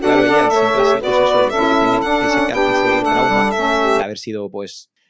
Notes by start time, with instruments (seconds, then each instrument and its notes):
0.00 bassoon D4, saxophone F#4 A4, violin F#5
0.12 saxophone G4
0.25 saxophone A4 D5
0.49 bassoon A3, saxophone C#5, violin E5
0.73 saxophone G4
0.99 bassoon B3, saxophone F#4 B4, violin D5
1.49 bassoon C#4, saxophone E4 A4, violin E5
2.01 bassoon D4, saxophone D4, violin F#5
2.26 saxophone C#4
2.50 bassoon B3, saxophone D4 G4, violin G5
3.00 bassoon A3, saxophone A4, violin F#5
3.28 bassoon G3
3.50 saxophone C#4, violin E5
3.57 bassoon A3
3.79 saxophone G4